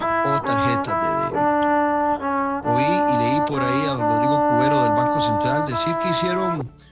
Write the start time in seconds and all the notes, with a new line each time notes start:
0.00 E4
0.44 C#4
0.87 E4
1.34 D4
2.20 C#4
2.63 D4
3.54 C#4
3.98 D4
5.71 E4